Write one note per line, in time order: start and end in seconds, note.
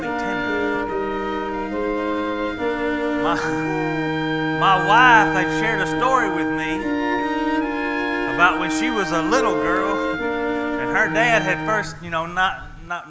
0.00 0.44 A#3
0.00 0.87 D4
0.00 1.70 A#4
0.00 0.85 F5
0.45 0.87 G#3
0.88 1.70 G3
0.88 2.58 D#4
0.88 1.52 D#5
1.52 3.40 F5
1.70 2.54 G#3
1.70 2.54 C5
2.56 3.40 A#3
2.56 3.38 D4
2.56 9.32 A#4
3.38 5.94 D#3
3.38 6.76 D#4
3.38 6.78 G5
5.96 6.80 D#4
6.77 8.45 D4
6.77 7.20 F4
6.77 7.60 A#5
7.21 7.63 D#4
7.60 8.48 F4
7.60 8.44 G#5
8.45 9.30 D#4
8.45 10.18 D#4
8.45 9.33 G5
9.32 10.17 A3
9.32 10.17 C5
9.32 11.02 F5
10.17 11.02 A#3
10.17 10.98 D4
10.17 11.86 A#4
10.98 11.87 D#3
10.98 11.83 D#4
10.98 11.88 G5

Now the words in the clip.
be tender. My, my wife, they've shared a story with me about when she was a little girl and her dad had first, you know, not, not